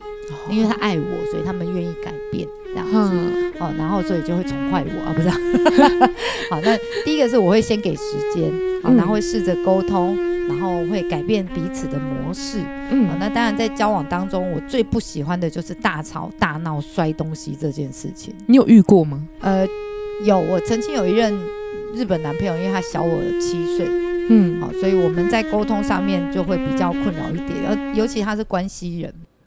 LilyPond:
\new Staff \with { instrumentName = "viola" } { \time 4/4 \tempo 4 = 68 gis'2. fis'8 f'8 | dis'4 cis'8 dis'8 f'4 ais'4~ | ais'4 gis'8 fis'8 f'2~ | f'4 c'4 cis'2~ |
cis'4 dis'2.~ | dis'2 gis'2~ | gis'4 ais'4 f'2 | fis'8 f'16 dis'16 cis'4 c'8 cis'16 dis'16 cis'4 | }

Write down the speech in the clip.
哦、因为他爱我，所以他们愿意改变这样子。嗯、哦，然后所以就会宠坏我啊，不是？好，那第一个是我会先给时间。好，然后会试着沟通，然后会改变彼此的模式。嗯，好，那当然在交往当中，我最不喜欢的就是大吵大闹、摔东西这件事情。你有遇过吗？呃，有，我曾经有一任日本男朋友，因为他小我七岁，嗯，好，所以我们在沟通上面就会比较困扰一点。呃尤其他是关西人，